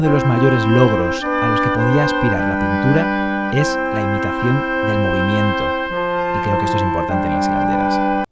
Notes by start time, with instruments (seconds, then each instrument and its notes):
0.00 bassoon C4, clarinet E4, oboe C5, flute G5
1.18 bassoon B3, clarinet D4, oboe D5
1.78 oboe C5
2.37 bassoon G3, oboe B4
3.54 bassoon C4, clarinet E4, oboe C5
5.89 bassoon F3, clarinet F4, flute A5
6.50 clarinet E4
7.07 bassoon G3, clarinet D4, flute G5
7.70 oboe B4